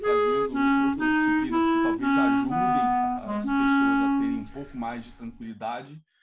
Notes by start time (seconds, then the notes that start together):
0.00 G#4
0.50 C#4
0.96 D#4
1.49 E4
1.97 C#4
2.46 B3
3.23 G#3
3.43 C#4